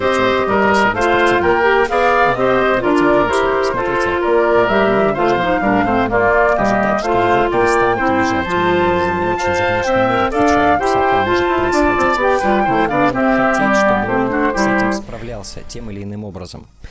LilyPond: <<
  \new Staff \with { instrumentName = "flute" } { \time 4/4 \tempo 4 = 128 dis''2 f''4 g''4 | f''4 dis''4 d''4 c''4~ | c''4 d''4 e''4 f''4~ | f''4 d''4 dis''4 f''4 |
g''2 a''2~ | a''4 g''4 f''4 g''4 | a''2 g''4. f''8 | e''4 d''4 c''2 | }
  \new Staff \with { instrumentName = "oboe" } { \time 4/4 c''4 ais'4 c''4 ais'4 | d''4 c''4 ais'2 | a'4 ais'2 c''4 | ais'8 c''8 f'4 g'4 c''4 |
d''4 c''2. | f''4 e''4 d''4 c''4~ | c''4 d''4. b'8 c''8 d''8 | g'2~ g'8 fis'8 g'4 | }
  \new Staff \with { instrumentName = "clarinet" } { \time 4/4 g'2 f'4. g'8 | gis'4 g'4 f'4 g'4 | f'2 g'4 f'8 dis'8 | d'8 c'8 ais2 f'4~ |
f'4 e'4 f'2 | c''4. ais'8 a'4 g'4 | f'2 g'8 f'8 e'8 d'8 | c'4. b8 c'8 d'8 e'4 | }
  \new Staff \with { instrumentName = "bassoon" } { \time 4/4 c'4 g4 a4 ais4 | b4 c'4 d'4 e'4 | f'4 ais4 g4 a8 f8 | g8 a8 ais4 g4 a4 |
ais4 c'4 f2 | f'4 c'4 d'4 e'4 | f'8 e'8 d'8 c'8 b8 g8 a8 b8 | c'4 g4 a4 g4 | }
>>